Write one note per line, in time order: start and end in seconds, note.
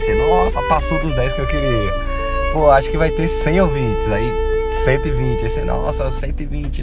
0.00 0.52 A4
0.52 0.78 B4
0.79 1.05 C#5
1.08 2.05 D5
2.05 2.57 C#5
2.60 6.20 A4